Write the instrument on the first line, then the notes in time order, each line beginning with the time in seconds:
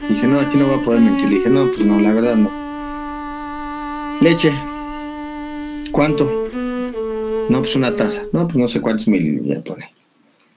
viola
0.00 D4
0.90 C#4
1.31 F#4
1.76 E4
2.23 D4
6.06 A3
6.52 B3
6.93 A3
7.84 G#3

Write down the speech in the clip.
Dije, no, aquí no voy a poder mentir. Le dije, no, pues no, la verdad no. Leche. ¿Cuánto? No, pues una taza. No, pues no sé cuántos mil ya pone.